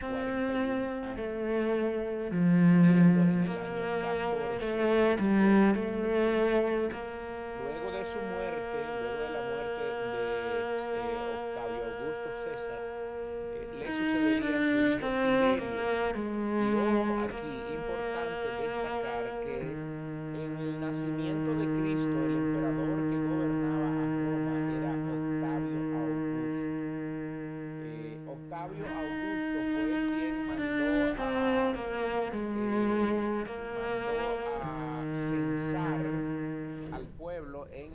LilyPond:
\new Staff \with { instrumentName = "cello" } { \time 4/4 \tempo 4 = 52 c'4 a4 f4 ais4 | a8 g8 a4 ais2~ | ais1 | dis'8 d'8 c'8 ais8 gis4 ais4~ |
ais4 dis2.~ | dis1~ | dis4 dis'4. d'8 c'8 ais8 | gis4 ais4 dis2 | }